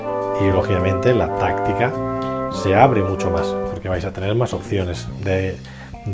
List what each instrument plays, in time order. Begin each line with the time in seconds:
0.00 bassoon B3, trombone D4, horn G4, flute D5
0.63 trombone C4, bassoon C4, flute E5
1.25 bassoon B3, trombone D4, flute F5
1.88 trombone C4, bassoon C4, flute E5
2.51 bassoon F#3, horn A4, flute D5
3.11 bassoon G3, trombone B3, horn G4